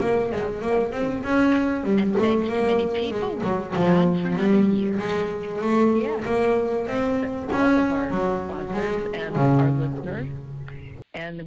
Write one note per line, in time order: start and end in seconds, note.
0.00 0.31 A#3
0.32 0.61 G#3
0.61 0.91 A#3
0.91 1.23 C4
1.23 1.83 C#4
1.83 2.14 G3
2.18 2.48 A3
2.48 3.10 A#3
3.10 3.41 G#3
3.43 3.74 F#3
3.76 4.36 F3
4.36 4.98 G3
4.99 5.61 G#3
5.61 6.24 A3
6.25 6.87 A#3
6.87 7.49 C4
7.51 8.10 C#4
8.10 8.73 F#3
8.73 9.35 G#3
9.35 9.98 C#3